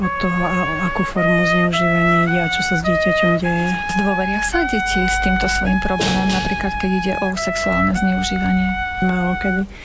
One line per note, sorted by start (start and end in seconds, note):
0.01 1.14 C#5
1.15 1.71 D#5
1.72 2.26 E5
2.26 2.83 F#5
2.83 3.40 D#5
3.43 4.52 G#5
4.52 5.65 F#5
5.65 7.35 G#5
7.35 7.92 E5
7.94 9.63 F#5